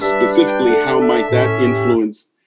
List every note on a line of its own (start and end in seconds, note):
0.00 0.65 G3
0.00 1.31 D4
0.00 0.66 B4
0.00 0.33 E5
0.35 0.47 F#5
0.47 0.63 G5
0.65 1.30 A3
0.65 1.61 A4
0.65 0.98 F#5
1.00 1.97 E5
1.30 1.95 A2
1.30 1.97 C#4
1.61 1.94 G4